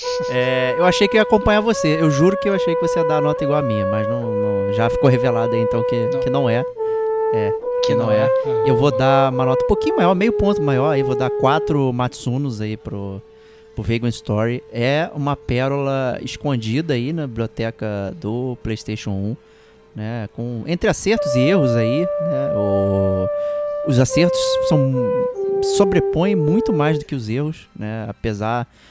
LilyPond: \new Staff \with { instrumentName = "horn" } { \time 4/4 \tempo 4 = 71 b'2 cis''4 b'4 | cis''4 b'2. | a'4 b'8 c''8 a'8 c''8 b'8 a'8 | gis'2 a'2~ |
a'1~ | a'1~ | a'4 d''2.~ | d''8 c''4 b'8 g'4 a'4 | }